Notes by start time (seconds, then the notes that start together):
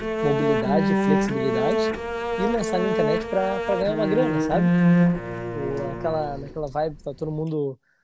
0.00 A3
0.64 G3
1.29 A3
1.94 A#3
2.58 A3
3.21 A#3
3.86 D#3
4.52 F3
5.14 A#2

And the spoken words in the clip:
mobilidade e flexibilidade e lançar na internet para ganhar uma grana, sabe? Tipo, aquela, naquela vibe que tá todo mundo,